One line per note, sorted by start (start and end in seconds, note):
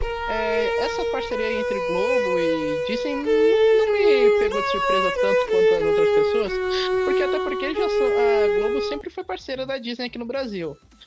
0.01 1.30 A#4
1.30 3.23 B4
3.23 3.87 A4
3.87 4.51 G#4
4.51 5.15 C#5
5.15 5.48 B4
5.48 5.80 A4
5.80 6.44 G#4
6.47 7.74 F#4
7.74 9.01 G#4